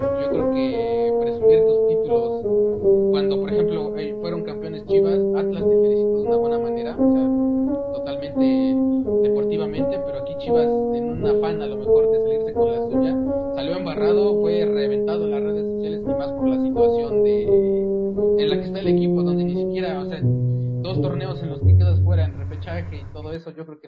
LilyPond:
\new Staff \with { instrumentName = "tuba" } { \time 4/4 \tempo 4 = 86 cis'8 c'8 ais4 a4 ais8 gis8 | g4 gis2 g4 | gis4 ais4 c'4 cis'4 | c'4 gis4 cis'4 ais4 |
gis4 a4 ais8 c'8 cis'4 | gis2. cis'8 c'8 | ais8 gis8 g4 gis8 fis8 f4 | fis4 b,4 cis4 fis,4 | }